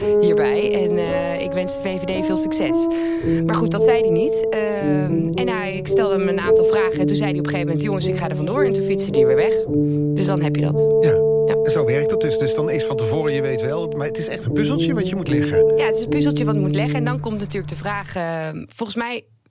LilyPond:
\new Staff \with { instrumentName = "tuba" } { \time 4/4 \tempo 4 = 112 gis2 cis'2 | dis'4 e'4 e4 a4~ | a4 d8 e8 fis4 g4 | a4 d2 fis4 |
g4 a4 d2 | a1~ | a2. d8 e8 | fis8 d8 a4 d2 | }